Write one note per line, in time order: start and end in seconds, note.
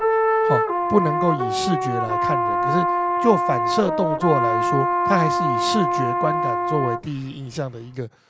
0.00 0.68 A4
0.68 1.38 F4
1.38 2.08 F#4
2.08 3.84 F4
3.86 4.20 D#4
4.20 7.03 F4